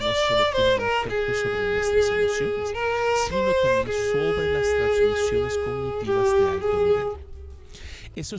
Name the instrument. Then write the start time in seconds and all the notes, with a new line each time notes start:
violin
0.00 D5
0.53 C5
0.78 A#4
1.09 G#4
2.73 A#4
3.30 C5
3.86 G#4
6.05 G4
6.60 G#4